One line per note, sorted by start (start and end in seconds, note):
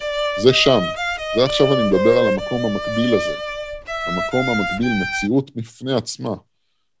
0.00 0.45 D5
0.48 0.96 D#5
0.96 1.17 F5
1.17 1.41 D#5
1.45 1.92 D5
1.92 2.38 C5
2.38 3.82 D5
3.87 4.31 E5
4.31 4.79 F5
4.82 5.28 G5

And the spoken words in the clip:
זה שם. זה עכשיו אני מדבר על המקום המקביל הזה. המקום המקביל, מציאות בפני עצמה,